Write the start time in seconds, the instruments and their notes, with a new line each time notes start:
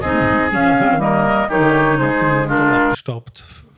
0.00 bassoon C4, clarinet D#4, oboe G#4, flute D#5
0.50 clarinet C#4, bassoon C#4, flute F5
0.77 clarinet C4
0.98 bassoon G3, clarinet A#3, oboe A#4, flute D#5
1.48 bassoon D#3, clarinet D#4, oboe G4, flute C#5
1.98 bassoon G#3, oboe G#4, flute C5
2.46 clarinet D4, oboe F4, flute A#4